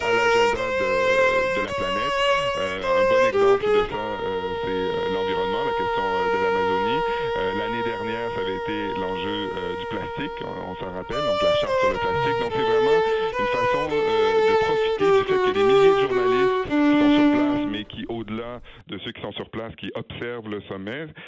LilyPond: \new Staff \with { instrumentName = "violin" } { \time 4/4 \tempo 4 = 108 ais'4 c''2 cis''4~ | cis''4 c''4 g'8 gis'8 ais'4~ | ais'1~ | ais'1~ |
ais'1 | d''4 c''8 ais'4 a'4. | b'4 a'2 g'8 fis'8 | g'4 fis'4 d'2 | }